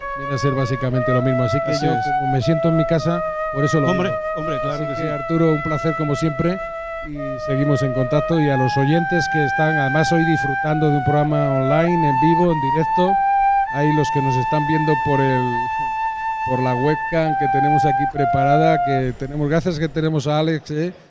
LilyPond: \new Staff \with { instrumentName = "flute" } { \time 4/4 \tempo 4 = 101 cis''4. dis''8 e''4 fis''4 | e''4 dis''2. | e''1 | dis''2 gis''4 g''4~ |
g''2 fis''4 e''4 | a''4 ais''8 a''8 g''4 a''4~ | a''1~ | a''4 g''4. f''4. | }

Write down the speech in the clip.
viene a ser básicamente lo mismo. Así que Así yo, es. como me siento en mi casa, por eso lo Hombre, digo. hombre, claro Así que que, sí. Arturo, un placer como siempre y seguimos en contacto y a los oyentes que están además hoy disfrutando de un programa online, en vivo, en directo, hay los que nos están viendo por el por la webcam que tenemos aquí preparada, que tenemos gracias que tenemos a Alex, ¿eh?